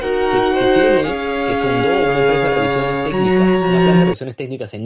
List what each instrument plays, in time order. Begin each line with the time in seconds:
0.00 cello D#4, viola F#4, violin A#4 F#5
0.53 violin C5
1.03 cello C#4, viola G#4, violin C#5 F5
2.06 cello C#3
3.11 cello F#3, viola F#4, violin A#5
3.60 cello F3